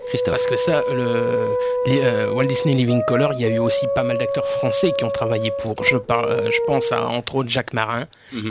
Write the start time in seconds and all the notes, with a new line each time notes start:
0.00 B4
2.86 D#5
3.42 C#5
5.77 B4
6.07 A#4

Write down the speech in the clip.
Christophe. Parce que ça, le, les, euh, Walt Disney Living Color, il y a eu aussi pas mal d'acteurs français qui ont travaillé pour. Je, par- euh, je pense à entre autres Jacques Marin, Mhm.